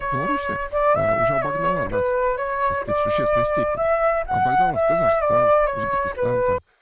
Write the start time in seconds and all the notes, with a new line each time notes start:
0.00 C#5
0.71 D5
0.95 E5
1.41 C#5
1.91 B4
2.37 C#5
2.86 D5
3.76 E5
4.26 F#5
4.74 E5
5.20 D5
5.66 C#5
6.16 B4